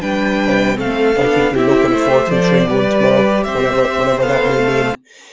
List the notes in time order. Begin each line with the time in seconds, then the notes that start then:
0.00 G3 D4 B4 G5
0.75 A3 C4 A4 F5
1.15 B3 D4
1.53 C4 E4 G4 E5
1.92 A3 C5
2.10 G4
2.26 F3 A4 D5
2.68 G3 G4 B4
3.43 C4 C5 E5
4.20 B3 A4 F5
4.56 A3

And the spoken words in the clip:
Um, I think we'll look at a four-two-three-one tomorrow, whatever whatever that may mean.